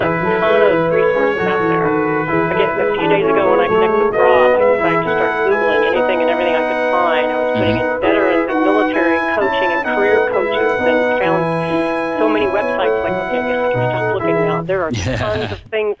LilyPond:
<<
  \new Staff \with { instrumentName = "trumpet" } { \time 4/4 \tempo 4 = 131 b'2 cis''2 | b'2. cis''4~ | cis''4 dis''4 e''4 fis''4 | gis''4 fis''2.~ |
fis''4. e''4 fis''4 gis''8~ | gis''8 a''4 fis''4 e''8 fis''4~ | fis''8 gis''2.~ gis''8 | fis''2. e''4 | }
  \new Staff \with { instrumentName = "horn" } { \time 4/4 gis'8 a'8 b'2 a'4~ | a'4 gis'8 a'8 b'8 gis'8 e'4 | a'8 gis'8 fis'4 b'8 gis'8 a'4 | b'1~ |
b'1~ | b'8 cis''4 b'2~ b'8~ | b'2. cis''4~ | cis''4 b'4. a'8 gis'4 | }
  \new Staff \with { instrumentName = "trombone" } { \time 4/4 e'2~ e'8 cis'8 fis'4~ | fis'4 e'4. d'8 cis'8 b8 | a4 b4. e'4.~ | e'4 dis'2.~ |
dis'4. gis'4 fis'4 e'8~ | e'4. dis'4 e'4 dis'8~ | dis'8 e'2.~ e'8~ | e'2 dis'4 e'4 | }
  \new Staff \with { instrumentName = "tuba" } { \time 4/4 e8 fis8 gis8 e8 a8 gis8 fis8 e8 | dis4 e8 fis8 gis8 e8 a8 gis8 | fis8 gis8 a8 b8 gis8 e8 b8 a8 | gis8 a8 b2.~ |
b4. e'4 dis'4 e'8~ | e'8 cis'4 b8 a8 gis8 a8 b8~ | b8 e4 e'4 dis'8 cis'8 b8 | a8 fis8 b4 b,4 e4 | }
>>